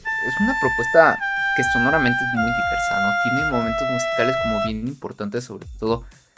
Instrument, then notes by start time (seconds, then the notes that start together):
clarinet
0.04 A5
1.19 G5
2.36 F5
3.52 E5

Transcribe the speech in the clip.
es una propuesta que sonoramente es muy diversa, ¿no? Tiene momentos musicales como bien importantes, sobre todo